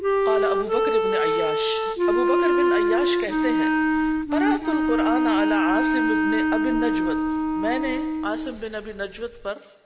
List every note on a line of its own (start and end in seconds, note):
0.00 0.65 G4
0.66 1.96 A4
1.96 3.26 F4
3.26 4.24 D#4
4.25 4.58 D4
4.60 8.52 D#4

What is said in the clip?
قال ابو بکر بن عیاش۔ ابو بکر بن عیاش کہتے ہیں، قرأت القرآن على عاصم ابن ابی نجود۔ میں نے عاصم بن ابی نجود پر